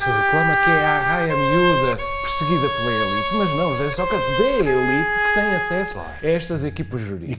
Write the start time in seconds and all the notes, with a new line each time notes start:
0.00 G4
1.28 C5
1.97 C#5
3.97 C5
4.65 G#4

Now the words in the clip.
se reclama que é a raia miúda perseguida pela elite. Mas não, José Sócrates é a elite que tem acesso a estas equipas E jurídicas.